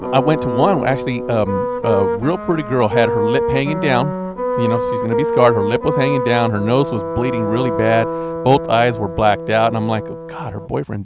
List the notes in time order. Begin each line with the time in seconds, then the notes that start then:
0.00 B2
1.44 B3
1.81 A#3
2.20 G#3
2.89 A#3
3.64 F#3
4.35 B3
5.09 A#3
5.79 B3
6.53 E3